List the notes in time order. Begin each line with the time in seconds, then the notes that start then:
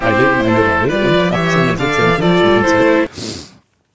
0.00 C4 E4 G4 C5
0.45 A3 A4
0.87 G3 F4 B4 D5
1.14 F3
1.31 E3 G4 C#5 E5
1.77 D3 A4 D5 F5
2.00 E3
2.18 F3 F4 A4 D5
2.42 G3
2.61 A3 E4 C5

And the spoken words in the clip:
Eile in eine Reihe und ab zum Messezentrum, zum Konzert.